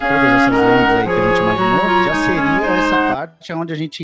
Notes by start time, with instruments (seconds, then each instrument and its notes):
0.00 clarinet C#4, bassoon C#4, oboe G#4, flute F5
0.49 bassoon D#3, oboe A#4, flute F#5
1.04 bassoon F3, clarinet G#4, oboe C#5, flute G#5
1.55 bassoon F#3, clarinet F#4, flute A#5
1.84 clarinet F4
2.08 bassoon G#3, clarinet D#4, flute G#5
2.35 clarinet C#4
2.62 clarinet D#4, oboe C5
2.90 flute F#5